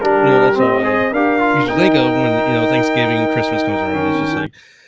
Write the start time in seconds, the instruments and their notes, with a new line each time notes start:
0.00 tuba G3, trombone D4, horn G4, trumpet A#4
0.54 trombone C4, tuba C4, trumpet D#5
0.83 trombone G#4, horn C5
1.11 tuba D4, trombone G4, horn A#4, trumpet F5
1.39 trombone F4
1.67 trombone D#4, tuba D#4, trumpet G5
3.92 tuba D#3, trombone C#4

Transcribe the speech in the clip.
You know that's all I usually think of when you know Thanksgiving, Christmas comes around. It's just Mhm. like